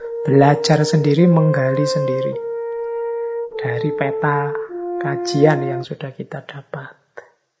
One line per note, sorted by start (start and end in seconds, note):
0.00 1.16 A#4
1.16 2.32 C5
2.32 3.50 A#4
3.51 4.68 A4
4.68 5.84 F4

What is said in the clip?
belajar sendiri, menggali sendiri dari peta kajian yang sudah kita dapat.